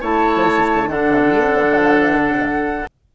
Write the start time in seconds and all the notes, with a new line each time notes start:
0.00 A3 E4 C#5 A5
0.87 D3 D4 A4 F#5